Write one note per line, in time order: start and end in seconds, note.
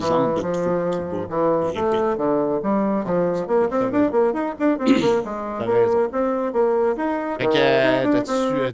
0.00 0.41 E3
0.41 1.28 F3
1.29 1.72 E3
1.74 2.17 A3
2.17 2.60 D3
2.62 3.05 G3
3.05 3.47 F3
3.47 3.69 A#3
3.70 3.91 C4
3.91 4.11 D4
4.11 4.33 A#3
4.33 4.54 D#4
4.59 4.78 D4
4.78 5.00 C4
5.00 5.22 A#3
5.24 5.65 G#3
5.65 6.08 A#3
6.12 6.52 C4
6.52 6.96 A#3
6.96 7.40 D#4
7.40 7.82 D#3
7.82 8.02 D#4
8.02 8.24 D4
8.27 8.70 C4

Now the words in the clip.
genre de truc qu'il va répéter. Non, tu as raison. tu as raison. Fait que, euh, t'as-tu, euh,